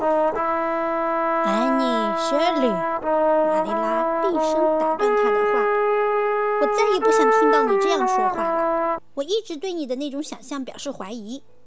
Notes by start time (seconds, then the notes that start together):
0.00 D#4
0.35 E4
3.02 D#4
3.66 E4
4.32 D#4
4.98 G#4
7.01 A4
7.67 G4
7.99 F#4
8.34 E4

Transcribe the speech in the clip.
安妮·雪莉，玛丽拉厉声打断他的话：“我再也不想听到你这样说话了。”我一直对你的那种想象表示怀疑。